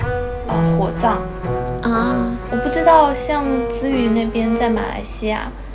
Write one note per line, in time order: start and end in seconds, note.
0.00 0.48 B3
0.49 0.98 E3
0.98 1.45 F#3
1.45 1.94 B2
1.98 2.47 F#3
2.47 3.43 B3
3.43 3.92 A#3
3.94 4.42 G#3
4.42 4.90 A#3